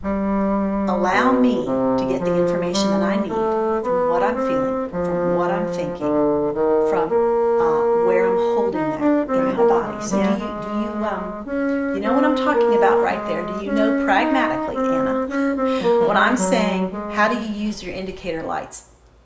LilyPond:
\new Staff \with { instrumentName = "bassoon" } { \time 4/4 \tempo 4 = 110 g2 b,4 c4 | f4 g4 a4 b4 | c'4 f2 d4 | dis4 ais2. |
dis'8 d'8 c'8 ais8 gis8 g8 gis4~ | gis4 cis'4 c'4 ais4 | gis4 cis'4 dis'4 c'4 | cis'8 c'8 ais8 gis8 fis4 gis4 | }